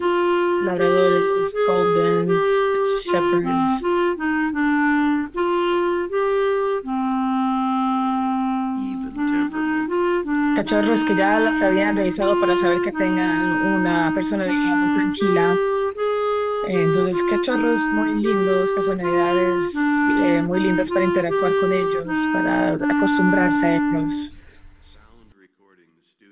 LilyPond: \new Staff \with { instrumentName = "clarinet" } { \time 4/4 \tempo 4 = 79 f'4 g'4 gis'4 g'4 | f'8 c'8 f'8 dis'8 d'4 f'4 | g'4 c'2. | d'8 dis'8 f'8 d'8 dis'2 |
f'4 dis'2 d'4 | g'4 gis'4 g'8 f'8 dis'4 | g'4 f'4 d'4 dis'8 f'8 | g'4 dis'4 d'2 | }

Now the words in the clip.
labradores, goldens, shepherds, puppies that had already been screened for even temperament. Cachorros que ya los habían revisado para saber que tengan una personalidad muy tranquila. Eh, Entonces, cachorros muy lindos, personalidades eh, muy lindas para interactuar con ellos, para acostumbrarse a ellos.